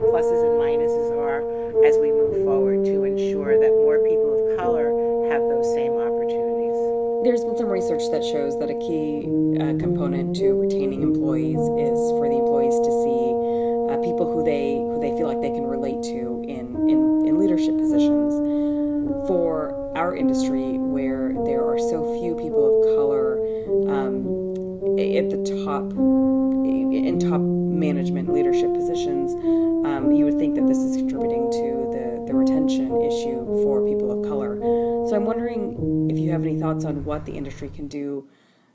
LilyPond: \new Staff \with { instrumentName = "tuba" } { \time 4/4 \tempo 4 = 52 ais4. a8 g4 a4 | ais1 | dis8 f8 g8 dis8 ais2~ | ais2~ ais8 dis'4 d'8~ |
d'8 cis'4 c'4 ais4 a8~ | a8 g8 fis8 g4 c'4 f8~ | f8 f'4 e'8 d'8 c'8 ais4 | c'8 ais8 gis4 ais4 dis4 | }